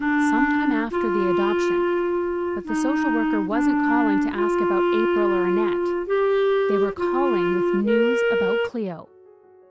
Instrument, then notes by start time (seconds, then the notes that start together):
clarinet
0.00 D4
0.90 F4
2.64 D#4
3.49 D4
4.34 F4
6.06 G4
6.97 F4
7.83 A#4